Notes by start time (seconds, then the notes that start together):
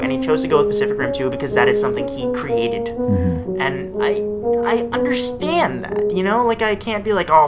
0.00 C4
0.49 G#3
0.99 C#4
1.50 G#3
1.95 C#4
2.20 B3
2.48 A#3
2.96 B3
3.45 F#3
3.93 G#3
4.42 A#3
4.93 B3
5.40 F#3
5.89 G#3
6.12 F#3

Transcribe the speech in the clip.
and he chose to go with Pacific Rim 2 because that is something he created. Mm-hmm. And I. I understand that, you know, like I can't be like, "Oh,